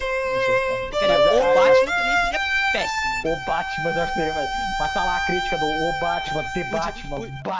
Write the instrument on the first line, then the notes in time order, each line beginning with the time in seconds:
violin
0.00 C5
0.92 D5
1.42 C5
1.86 F5
2.32 G5
2.78 A5
3.25 G5